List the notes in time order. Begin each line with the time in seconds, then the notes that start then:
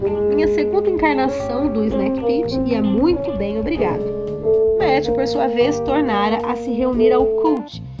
0.00 G#3
1.25 C#4
1.90 C4
2.21 A#3
2.50 C4
3.12 C#4
3.77 G#3
4.42 A3
5.04 A#3
6.96 A3